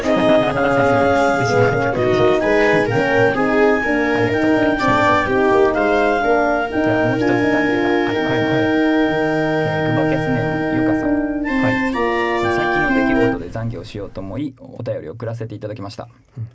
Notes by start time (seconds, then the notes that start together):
0.00 C4 D#4 G#4 D#5
0.50 C#4 F5
1.45 G#3 B3
1.71 A#3 C#4
1.92 B3 D#4 F#4 D#5
2.16 A#3
2.40 G#3 B4 G#5
2.85 A#3 C#4 A#4 G5
3.34 C4 D#4 G#4 G#5
3.83 A#3 D4 A#4
4.31 D#4 G5
4.55 D4
4.79 C4 D4 D5
5.05 B3
5.26 C4 D#4 G4
5.51 A#3
5.73 G#3 C5 F5
6.19 A#3 D4 A#4
6.69 D#4 G5
7.18 D4 F4 G#5
7.41 D#4
7.67 F4
8.13 D#4 G5
9.08 D#3
10.50 D#4
11.02 D4
11.43 C4 C5 A5
11.92 A#3 F4 D5 A#5
12.43 G5
12.88 C4 E4 C5
13.14 A#4